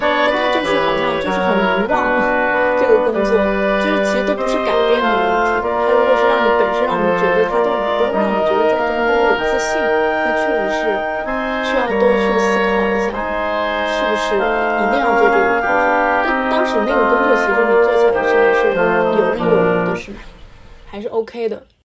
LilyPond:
<<
  \new Staff \with { instrumentName = "clarinet" } { \time 4/4 \tempo 4 = 96 d''4 cis''2 b'4~ | b'4 d''2 dis''4 | f''4 d''2 c''4 | d''4 dis''4 f''4 g''4~ |
g''2 gis''4 ais''4~ | ais''4 gis''2 f''4~ | f''2 dis''2 | d''4 c''2 ais'4 | }
  \new Staff \with { instrumentName = "oboe" } { \time 4/4 cis''8 b'4. ais'4 fis'4~ | fis'4 b'2 c''4~ | c''4 ais'2 a'4 | ais'1~ |
ais'2 c''4 cis''4~ | cis''4 c''2. | ais'8 gis'8 g'2 f'4~ | f'4 g'4 f'8 dis'8 d'4 | }
  \new Staff \with { instrumentName = "trombone" } { \time 4/4 d'8 fis'8 g'4 fis'8 e'8 d'4~ | d'4 g'2. | f'1~ | f'4 dis'4. d'8 dis'4~ |
dis'2. ais4~ | ais4 dis'2. | cis'4 d'4 dis'4 c'4 | ais2 a4 f4 | }
  \new Staff \with { instrumentName = "bassoon" } { \time 4/4 b4 e4 fis4 b,4 | b4 g2 c'8 ais8 | a4 ais2 f4 | ais8 gis8 g8 dis8 ais4 dis4~ |
dis4 dis'4 c'4 g4~ | g4 gis2 a4 | ais4 b4 c'4 a4 | ais4 dis4 f4 ais,4 | }
>>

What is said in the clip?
但他就是好像就是很无望。这个工作就是其实都不是改变的问题了。他如果是让你本身让我们觉得他都不会让我们觉得在这份工作有自信，那确实是需要多去思考一下。是不是一定要做这个工作？但当时那个工作，其实你做起来是还是游刃有余的，是吗？还是 OK 的？